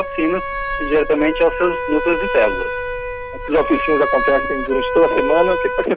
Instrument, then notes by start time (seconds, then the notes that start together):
oboe
0.00 C#5
1.16 B4
3.52 C#5
4.69 B4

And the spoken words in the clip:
oficinas diretamente aos seus núcleos e células. Essas oficinas acontecem durante toda a semana. O que vai ser